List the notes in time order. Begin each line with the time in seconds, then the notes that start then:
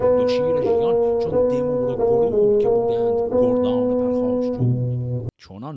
0.00 B3
0.64 A#3
1.32 B3
1.98 A#3
2.31 G#3
2.64 A#3
3.31 B3
4.59 B2